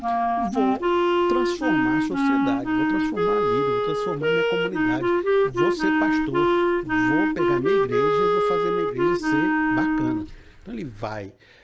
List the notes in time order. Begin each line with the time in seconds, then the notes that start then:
0.00 A#3
0.51 C4
0.80 F4
1.58 D#4
2.09 C#4
2.61 D#4
3.13 G#4
4.20 A#4
4.71 D#4
4.99 F4
5.23 G4
5.54 F4
5.75 D#4
6.31 F4
6.85 D#4
7.34 F4
7.62 G4
7.88 G#4
8.95 F4
9.19 D#4